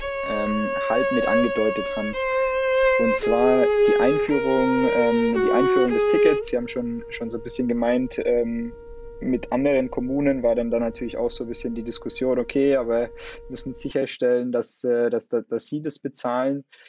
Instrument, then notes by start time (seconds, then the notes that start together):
violin
0.00 C#5
2.13 C5
3.20 G#4
4.29 A#4
5.34 F#4
5.89 G#4
6.39 A#4